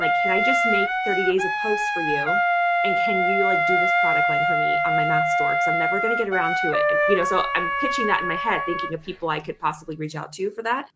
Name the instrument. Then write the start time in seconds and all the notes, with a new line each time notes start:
trumpet
0.00 F5
0.87 F#5
1.37 G#5
2.26 F5
6.31 F#5
6.72 D5
7.17 C#5